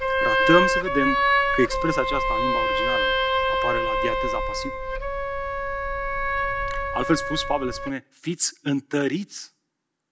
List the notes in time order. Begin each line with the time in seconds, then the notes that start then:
0.00 C5
0.84 C#5
1.69 C5
5.00 C#5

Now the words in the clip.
ratăm să vedem că expresia aceasta în limba originală apare la diateza pasivă. Altfel spus, Pavel spune, fiți întăriți.